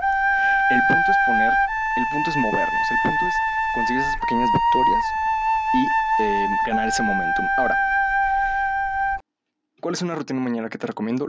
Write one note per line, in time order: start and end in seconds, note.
0.00 1.67 G5
1.67 4.17 A5
4.19 5.02 A#5
5.02 6.69 A5
6.69 9.19 G5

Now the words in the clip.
El punto es poner, el punto es movernos, el punto es conseguir esas pequeñas victorias y eh, ganar ese momentum. Ahora, ¿cuál es una rutina mañana que te recomiendo?